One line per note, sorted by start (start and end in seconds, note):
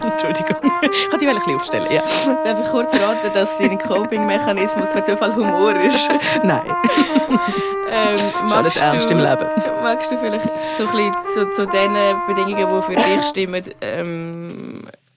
0.00 0.62 D#4
0.62 0.83 F4
0.84 1.26 G4
1.26 1.67 F4
1.67 4.14 D#4
4.14 4.55 D4
4.57 5.40 D#4
5.42 6.23 D4
6.23 6.65 D#4
6.67 7.08 F4
7.08 7.28 D#4
7.30 7.51 F4
7.51 7.92 G4
7.94 8.13 F4
8.13 8.33 D#4
8.33 8.74 F4
8.77 10.84 D#4
10.84 11.24 F4
11.24 11.66 G4
11.67 12.51 F4
12.51 12.93 D#4
12.93 13.35 D4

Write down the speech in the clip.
Entschuldigung. Ich kann die ein bisschen aufstellen. Ja. Darf ich kurz raten, dass dein Coping-Mechanismus per Zufall Humor ist? Nein. ähm, ist alles ernst im Leben. Magst du vielleicht so ein bisschen zu, zu den Bedingungen, die für dich stimmen, ähm,